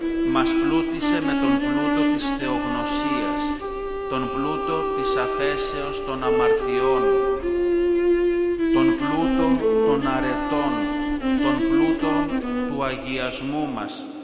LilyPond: \new Staff \with { instrumentName = "viola" } { \time 4/4 \tempo 4 = 150 e'2~ e'8 d'8 cis'4 | d'4. cis'8 d'2~ | d'4 g'2.~ | g'2.~ g'8 a'8~ |
a'8 g'2 f'4.~ | f'4. e'4 d'8 c'4 | a4 d'2. | c'8 d'8 e'4 d'8. c'16 b4 | }